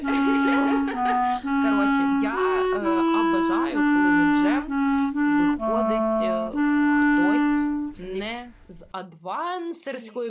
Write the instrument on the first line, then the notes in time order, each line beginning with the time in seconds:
clarinet
0.00 C#4
0.92 B3
1.42 C#4
2.33 F#4
2.80 E4
3.71 D4
4.66 C#4
5.12 D4
5.57 A3
6.52 D4